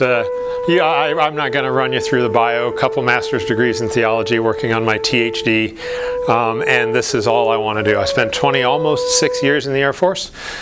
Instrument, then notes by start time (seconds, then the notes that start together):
horn
0.00 B4
1.29 A4
5.78 B4
6.41 A4
7.05 G#4
7.71 C#5
8.32 B4